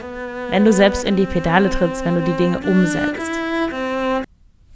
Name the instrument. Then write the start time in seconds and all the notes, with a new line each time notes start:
cello
0.00 B3
1.08 C4
2.62 D4
3.17 E4
3.71 C4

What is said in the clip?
wenn du selbst in die Pedale trittst, wenn du die Dinge umsetzt.